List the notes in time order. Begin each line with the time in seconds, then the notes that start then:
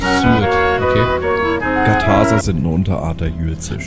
0.00 F#3 C#4 A#4 F#5
0.22 G#3 B4
0.40 A#3 F#4 C#5 F5
0.79 B3 B4 D#5
1.20 A#3 C#5
1.41 E4
1.59 C4 D#4 G#4 G#5
1.73 F#5
2.01 C#4 E4 E5
2.20 A#4